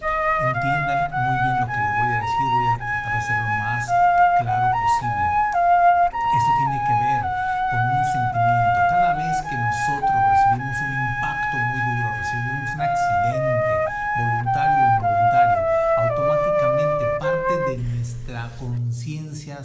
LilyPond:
\new Staff \with { instrumentName = "flute" } { \time 4/4 \tempo 4 = 108 dis''4 f''4 fis''4 gis''4 | ais''4 gis''2 f''4 | fis''8 ais''8 gis''4 f''4 ais''4 | gis''4 fis''2 f''4~ |
f''8 fis''8 gis''4 g''4 gis''4~ | gis''2. f''4 | dis''4 gis''4 g''4 f''4 | e''4 d''2 c''4 | }